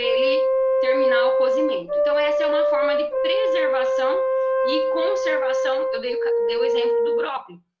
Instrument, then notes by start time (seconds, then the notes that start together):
horn
0.00 C5
1.88 D5
3.11 C5
6.05 A#4